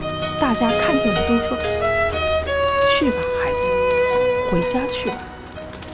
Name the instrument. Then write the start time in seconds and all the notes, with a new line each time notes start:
violin
0.01 D#5
1.81 E5
2.12 D#5
2.46 C#5
3.02 B4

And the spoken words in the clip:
大家看见了，都说。去吧，孩子，回家去吧。